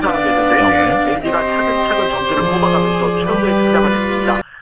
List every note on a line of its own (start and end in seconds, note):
0.00 1.18 B3
0.00 1.19 D4
0.00 1.18 D5
0.00 1.21 F5
1.18 2.36 C4
1.18 2.38 G4
1.18 3.24 C5
1.18 2.09 D#5
2.10 4.41 D5
2.38 3.27 F3
2.38 3.25 G#4
3.24 4.41 G3
3.24 3.84 G4
3.24 4.41 B4
3.86 4.41 F4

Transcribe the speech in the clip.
상황이었는데요. 예. LG가 차근차근 점수를 뽑아가면서 최후의 승자가 됐습니다.